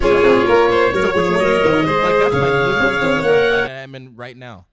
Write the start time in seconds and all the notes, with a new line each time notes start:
0.00 C#4 F4 G#4 C#5
0.22 C4
0.45 A#3 A#4
0.70 C5
0.92 F#3 A#4 C#5
1.15 F3 G#4
1.38 F#3 A#4 D#5
1.63 D#3
1.84 G#3 G#4 C5
2.30 C#3 C#5 F5
2.79 C#4
3.00 C4
3.22 A#3 A#4 F#5